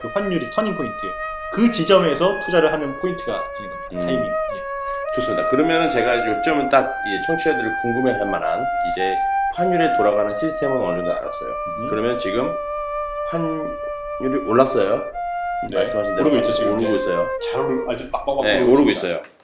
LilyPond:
\new Staff \with { instrumentName = "flute" } { \time 4/4 \tempo 4 = 107 dis''1 | gis''4 cis''2 dis''4 | cis''4 dis''4 f''2 | g''2. f''4 |
g''4 f''4 dis''2 | d''1~ | d''2. f''4 | dis''4 d''4 c''4 ais'4 | }